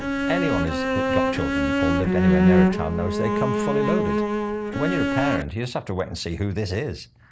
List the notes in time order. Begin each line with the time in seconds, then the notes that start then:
0.00 C#4
0.67 C4
1.36 C#4
2.04 F#3
2.72 G#3
4.73 C#4